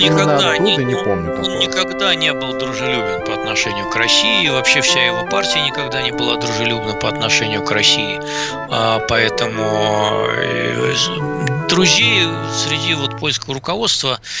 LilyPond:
<<
  \new Staff \with { instrumentName = "trumpet" } { \time 4/4 \tempo 4 = 145 g'4 d''2 e''4~ | e''2~ e''8. f''4 g''16~ | g''8. a''2 g''4 a''16~ | a''8. g''4 a''8 g''8 fis''4~ fis''16~ |
fis''1 | a''4 fis''4 e''8 d''8 cis''8 d''8 | cis''4 d''4 cis''4 b'4~ | b'4 a'2. | }
  \new Staff \with { instrumentName = "horn" } { \time 4/4 d'4 g'4 b'4 c''4~ | c''1~ | c''4.~ c''16 d''4 c''4~ c''16~ | c''8. d''4 a'2~ a'16~ |
a'1~ | a'4 d''8 cis''8 b'8 a'8 gis'4 | a'4 b'4 a'2 | gis'4 e'2. | }
  \new Staff \with { instrumentName = "trombone" } { \time 4/4 b4 d'4 g'2~ | g'2~ g'8. a'4 g'16~ | g'8. f'2 e'4 f'16~ | f'8. g'8 f'8 e'4 d'4~ d'16~ |
d'1~ | d'8 e'8 fis'4 b4 e'4~ | e'2. fis'4 | e'8 d'8 cis'2. | }
  \new Staff \with { instrumentName = "tuba" } { \time 4/4 g4 b4 g4 c'4~ | c'2~ c'8. a4 e'16~ | e'8. f'8 e'8 d'8 c'8 ais8 c'8 f16~ | f8. b4 cis'4 d'4~ d'16~ |
d'4 d2 d'4~ | d'8 cis'8 b8 a8 gis8 fis8 e4 | a4 gis4 a4 d4 | e4 a,2. | }
>>